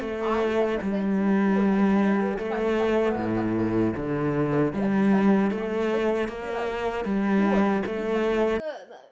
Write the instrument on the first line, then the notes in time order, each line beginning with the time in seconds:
cello
0.00 A3
0.81 G3
2.38 A3
3.15 A2
3.96 D3
4.72 G3
5.50 A3
6.28 A#3
7.04 G3
7.86 A3